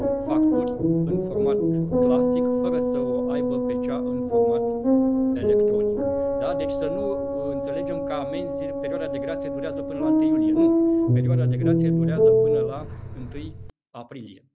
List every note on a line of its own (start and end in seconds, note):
0.00 0.26 C#4
0.26 0.51 D#4
0.51 0.78 B3
0.80 1.07 E3
1.09 1.33 F#3
1.33 1.59 G#3
1.59 1.86 E3
1.91 4.30 B3
4.30 4.83 A#3
4.83 5.37 C4
5.41 5.95 G#3
5.97 9.99 C#4
9.99 10.53 D#4
10.55 11.07 E4
11.07 11.60 B2
11.60 12.14 E3
12.15 12.69 A3